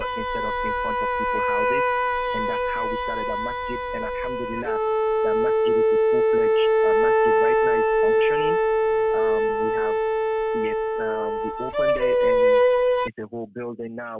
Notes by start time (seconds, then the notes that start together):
0.00 B4
4.64 A4
11.72 D5
11.99 B4